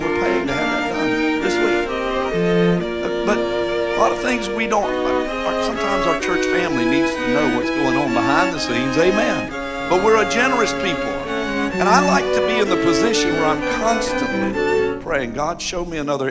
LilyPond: <<
  \new Staff \with { instrumentName = "violin" } { \time 4/4 \tempo 4 = 128 ais'4 f''4 g''4 f''4 | dis''2 d''2~ | d''2~ d''16 dis''4.~ dis''16~ | dis''16 e''4 fis''4 gis''4 fis''8.~ |
fis''16 gis''4 a''4 gis''4.~ gis''16~ | gis''16 f''2.~ f''8. | fis''4 a''4 d''4 e''4 | fis''4 g''8 fis''8 g''4 a''4 | }
  \new Staff \with { instrumentName = "violin" } { \time 4/4 f'4 ais'2.~ | ais'8 c''16 ais'16 a'4 ais'2~ | ais'2~ ais'16 fis'4 dis''8.~ | dis''16 cis''4 b'2~ b'8.~ |
b'4~ b'16 cis''4 dis''4.~ dis''16~ | dis''16 cis''2.~ cis''8.~ | cis''2 b'4 a'4~ | a'4 b'2 a'4 | }
  \new Staff \with { instrumentName = "viola" } { \time 4/4 d'8 c'8 d'4 dis'4 f'4 | g'4 f'2.~ | f'2~ f'16 dis'4 gis'8.~ | gis'4~ gis'16 fis'4 e'4 b8.~ |
b16 e'2 dis'4.~ dis'16~ | dis'16 gis'2.~ gis'8. | cis'4 fis'2 e'4 | d'2~ d'8 e'8 fis'4 | }
  \new Staff \with { instrumentName = "cello" } { \time 4/4 ais8 a8 ais4 dis'4 d'4 | c'4 f4 ais2~ | ais2~ ais16 b4 c'8.~ | c'16 cis'4 dis'4 e'4 dis'8.~ |
dis'16 e'4 cis'4 c'4.~ c'16~ | c'16 cis'2.~ cis'8. | a8 gis8 fis4 b4 cis'4 | d'8 cis'8 b8 a8 b8 g8 d'8 cis'8 | }
>>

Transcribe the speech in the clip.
we're paying to have that done this week. Uh, But a lot of things we don't, sometimes our church family needs to know what's going on behind the scenes. Amen. But we're a generous people. And I like to be in the position where I'm constantly praying, God, show me another